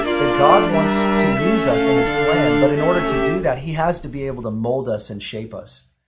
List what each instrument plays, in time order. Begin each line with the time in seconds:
0.00 cello A#3, viola D4, violin F4 D5
0.37 cello A3
0.69 cello G3, violin A#4 E5
1.37 cello A3, viola C#4, violin A4
1.72 violin F5
2.04 cello D3, viola D4
2.74 cello A3, viola C#4, violin E5
3.06 violin G4